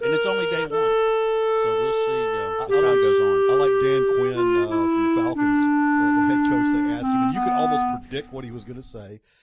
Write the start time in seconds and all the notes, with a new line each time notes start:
0.00 A#4
0.69 A4
2.68 G4
4.34 F4
4.67 E4
5.34 D4
6.99 C4
7.32 B3